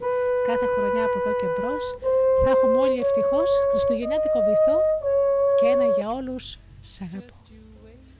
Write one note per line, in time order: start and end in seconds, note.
0.00 2.00 B4
2.02 2.99 C5
2.99 3.99 C#5
4.02 5.01 D#5
5.01 6.01 C#5